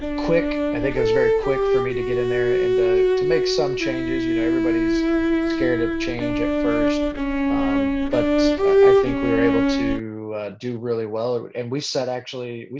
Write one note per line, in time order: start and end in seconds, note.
0.00 0.95 D4
0.95 1.42 A4
1.42 1.90 G4
1.90 3.80 F#4
3.80 6.18 E4
6.19 7.14 D4
7.16 8.11 C#4
8.11 8.57 D4
8.57 9.04 G4
9.04 9.99 C#4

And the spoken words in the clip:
quick. I think it was very quick for me to get in there and to to make some changes. You know, everybody's scared of change at first. Um, but I think we were able to uh, do really well, and we set actually we